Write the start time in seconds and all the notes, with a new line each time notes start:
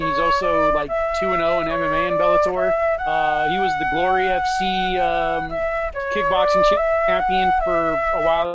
0.00 C#5
0.41 D5
0.88 E5
1.70 C#5
2.08 D5
2.55 E5
2.97 F#5
5.49 E5
5.94 C#5
6.35 D5
6.76 E5
7.19 F#5
7.60 E5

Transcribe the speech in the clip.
He's also like two and zero in MMA and Bellator. Uh, he was the Glory FC um kickboxing champion for a while.